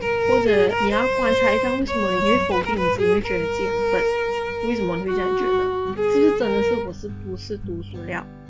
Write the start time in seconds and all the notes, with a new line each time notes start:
0.00 A#4
0.46 G#4
0.69 A#4
0.90 C5
1.87 C#5
2.51 B4
2.65 A#4
2.77 B4
2.98 G#4
3.22 A#4
5.05 F#4
5.96 G#4
6.42 A#4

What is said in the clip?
或者你要观察一下为什么你你会否定你自己，你会觉得自己很笨，为什么你会这样觉得？是不是真的是我是不是读书料，